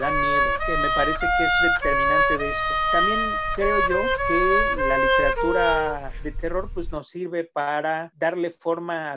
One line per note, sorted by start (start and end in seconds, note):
0.00 0.59 C#5
0.59 1.18 D#5
1.19 1.79 F5
1.81 2.38 C#5
2.38 3.57 D#5
3.60 3.89 C#5
3.89 4.17 C5
4.17 4.76 C#5
4.76 5.36 C5
5.36 5.95 A#4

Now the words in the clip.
dan miedo, que me parece que es determinante de esto. También creo yo que la literatura de terror pues nos sirve para darle forma a